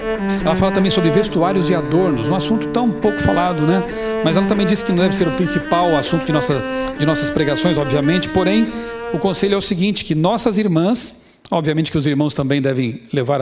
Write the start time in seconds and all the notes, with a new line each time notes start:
0.00 A3
0.18 G3
0.42 F#3
0.63 G3
0.84 A3
1.28 D3
3.05 D4
3.45 A#3
3.90 A3
4.30 G3
4.57 A3
4.75 A#3
4.98 G3
5.22 C4
5.43 D4
5.64 D#4
5.83 D4
6.08 C4
6.28 B3
6.52 C4
6.96 D4
7.36 D#4
7.81 C4
8.03 D4
8.25 D#4
8.68 A#3